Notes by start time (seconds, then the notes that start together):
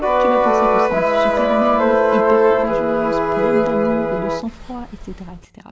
0.00 B3 F#4 B4 D5
0.43 A3
0.90 G#3 E4 E5
1.35 D5
1.77 A3 C5
2.22 A4
2.66 E3 G#4 B4